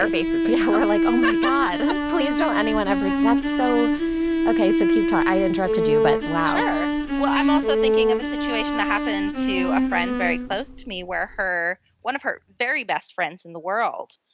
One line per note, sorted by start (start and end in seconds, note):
0.00 1.70 E4
1.71 2.84 D4
2.84 3.41 C#4
3.42 3.99 D4
3.99 5.63 E4
5.63 6.20 A3
6.21 7.06 D4
7.08 7.63 C#4
7.63 8.19 A3
8.21 9.33 D4
9.33 9.89 C4
9.89 10.46 B3